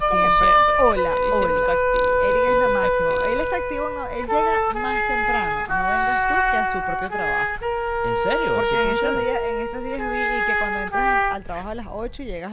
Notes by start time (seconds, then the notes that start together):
0.00 D5
0.95 B4
4.27 A4
4.74 G#4
5.68 F#4
7.09 G#4
7.61 A#4
9.98 G#4
10.90 G4